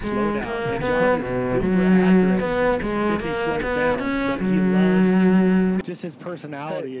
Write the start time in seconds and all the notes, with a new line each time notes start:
0.02 G#3
0.43 A#3
0.81 B3
1.22 B2
1.61 F#3
2.39 B3
2.82 G#3
3.20 A#3
3.62 B3
3.98 C#4
4.39 F#3